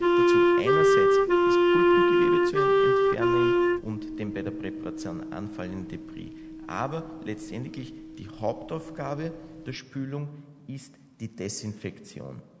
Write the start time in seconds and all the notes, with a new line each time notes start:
0.00 F4
0.63 G4
1.27 F4
2.52 G4
3.18 F4
3.79 D#4